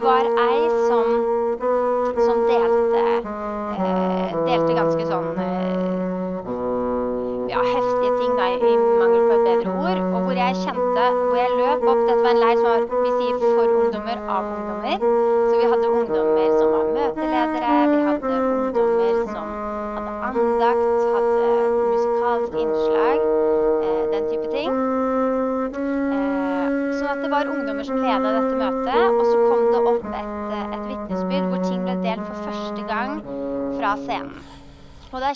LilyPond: \new Staff \with { instrumentName = "bassoon" } { \time 4/4 \tempo 4 = 56 ais4. b8 ais4 gis8 fis8 | e4 fis4 b,4 b4 | ais4 fis4 b4 ais4 | b8 ais8 gis4 ais4 dis4 |
dis'8 d'8 c'8 ais8 gis4 ais4~ | ais4 dis2 c'4 | cis'2 c'4 ais4 | gis4 fis4 gis4 cis4 | }